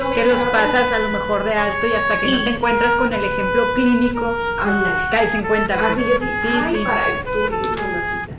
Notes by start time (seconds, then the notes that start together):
0.00 B4
1.55 C#5
2.61 A#4
3.10 B4
4.14 A#4
4.65 F#4
5.16 G#4
5.42 A4
5.70 B4
5.97 C#5
6.20 G#4
6.73 C#5
7.25 B4
7.50 A4
7.76 G#4